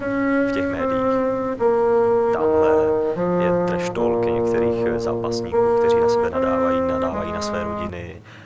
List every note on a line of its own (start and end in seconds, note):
0.00 0.77 C#4
0.77 1.56 C4
1.59 2.37 A#3
2.37 3.15 D#3
3.15 3.94 F3
3.94 5.50 A#2
5.50 6.29 A#3
6.32 7.11 C4
7.12 7.89 G#3